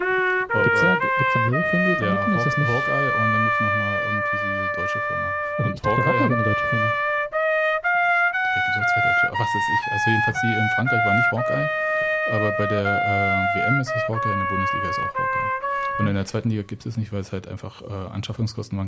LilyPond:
\new Staff \with { instrumentName = "trumpet" } { \time 4/4 \tempo 4 = 119 fis'4 ais'4 c''4 dis''4 | d''1~ | d''2.~ d''8 c''8~ | c''8 d''2 dis''4 f''8~ |
f''8 fis''4 f''4 ais''4 gis''8~ | gis''8 fis''4 f''4 dis''4.~ | dis''4. f''2 dis''8 | cis''2 c''4 cis''4 | }